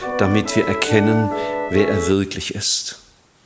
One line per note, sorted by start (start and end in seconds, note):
0.00 0.45 B3
0.00 0.43 F#4
0.00 0.44 B4
0.00 0.44 D5
0.44 0.86 C#4
0.44 0.88 E4
0.44 1.29 A4
0.44 0.83 E5
0.83 1.28 D4
0.83 1.72 D4
0.83 1.25 F#5
1.29 1.72 G#3
1.29 1.72 B4
1.29 2.12 E5
1.72 2.12 A3
1.72 2.12 C#4
1.72 1.93 A4
1.93 2.12 G#4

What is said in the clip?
damit wir erkennen, wer er wirklich ist.